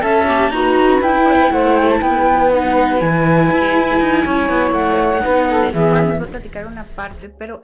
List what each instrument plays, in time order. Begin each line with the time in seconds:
0.00 cello C#4, viola A4, saxophone E5, flute A5
0.27 viola G4
0.50 cello D#4, viola F#4, saxophone B4, flute A#5
1.01 cello E4, viola E4, flute G5
1.51 cello A3, saxophone C5, flute F#5
1.76 flute G5
1.89 flute A5
2.00 cello B3, saxophone B4, flute G5
2.51 viola D#4, flute F#5
2.99 cello E3, viola E4, flute G#5
3.51 cello E4
4.00 cello D#4
4.23 cello C#4, saxophone C#5
4.49 cello B3
4.71 cello A3, flute F#5
5.20 viola D#4, saxophone B4
5.26 cello B3
5.47 saxophone A4
5.71 cello E3, viola B3, saxophone G#4, flute E5